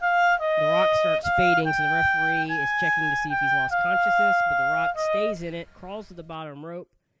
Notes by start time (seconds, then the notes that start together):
0.00 F5
0.38 D#5
1.22 F5
1.64 G5
2.47 G#5
3.29 G5
3.70 F5
4.94 D#5